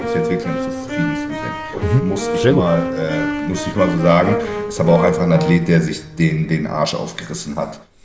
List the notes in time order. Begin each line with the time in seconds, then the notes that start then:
0.00 A#3
0.43 C4
0.88 D4
1.30 D#4
1.80 G#3
2.18 A#3
2.66 C4
3.08 D4
3.53 D#4
3.76 D4
3.98 C4
4.23 A#3
4.43 G#3
4.88 A#3
5.33 D#3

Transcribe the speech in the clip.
bis jetzt wirklich am zufriedensten bin. Mhm. Muss, ich mal, äh, muss ich mal so sagen. Ist aber auch einfach ein Athlet, der sich den, den Arsch aufgerissen hat.